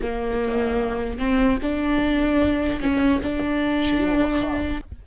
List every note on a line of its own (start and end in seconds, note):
0.02 1.18 A#3
1.18 1.58 C4
1.61 2.80 D4
2.80 3.20 C#4
3.22 4.81 D4